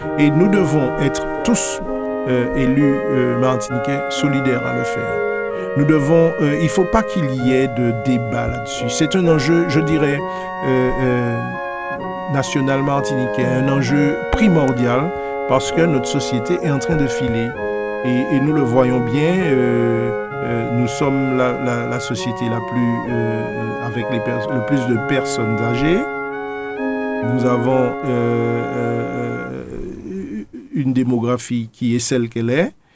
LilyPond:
<<
  \new Staff \with { instrumentName = "trumpet" } { \time 4/4 \tempo 4 = 65 ais'2 dis''2 | f''2 dis''2 | f''2 fis''4 ais''4 | gis''4 ais''4 gis''4 fis''4 |
f''2 fis''4 gis''4 | fis''2 f''2 | ais''4 gis''4. fis''8 f''4~ | f''8 fis''8 gis''8 fis''8 f''2 | }
  \new Staff \with { instrumentName = "horn" } { \time 4/4 g'2 gis'8 ais'8 c''4 | cis''2. c''4 | cis''1~ | cis''2 c''4 cis''4~ |
cis''2. c''4 | ais'4 c''4 cis''2~ | cis''2 c''4 gis'4~ | gis'1 | }
  \new Staff \with { instrumentName = "trombone" } { \time 4/4 dis'2. gis'4~ | gis'4 ais'2 gis'4~ | gis'2 cis'4 fis'4~ | fis'8 f'8 fis'8 f'8 dis'4 ais'4 |
gis'2 ais'4 dis'8 f'8 | fis'4 gis'2. | fis'8 f'8 dis'8 cis'8 dis'4 cis'4~ | cis'4 dis'4 cis'2 | }
  \new Staff \with { instrumentName = "tuba" } { \time 4/4 dis4 dis'8 cis'8 c'4 gis4 | cis'8 c'8 ais8 gis8 fis4 gis4 | cis4 cis'8 b8 ais8 gis8 fis4 | cis'4 fis4 gis4 ais8 c'8 |
cis'4 b4 ais4 gis4 | dis4 gis4 cis2 | fis4 gis2 cis4 | cis'4 c'4 cis'2 | }
>>